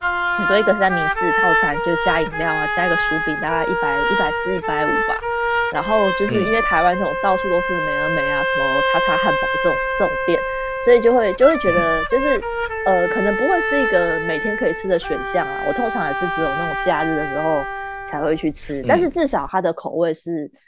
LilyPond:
\new Staff \with { instrumentName = "oboe" } { \time 4/4 \tempo 4 = 104 f'4. g'8 a'4 ais'4 | gis'2 ais'2 | a'4 ais'4 c''4 d''4 | c''1~ |
c''2.~ c''8. e''16 | d''4 c''8 ais'8 a'2~ | a'2 g'2~ | g'1 | }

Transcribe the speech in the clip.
你说一个三明治套餐就加饮料啊，加一个薯饼，大概一百一百四、一百五吧。然后就是因为台湾这种到处都是美而美啊，嗯、什么叉叉汉堡这种这种店，所以就会就会觉得就是、嗯、呃，可能不会是一个每天可以吃的选项啊。我通常也是只有那种假日的时候才会去吃，嗯、但是至少它的口味是。